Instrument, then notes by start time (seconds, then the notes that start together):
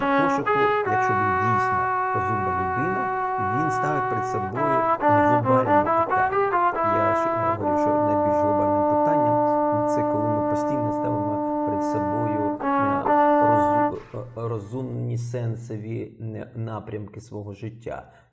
trombone
0.00 C#4
0.46 G#4
0.85 F#4
4.56 E4
5.00 D4
5.43 C4
5.66 D4
5.85 E4
6.10 F#4
6.31 G4
6.52 F4
6.75 E4
7.60 D4
12.61 C#4
13.07 D4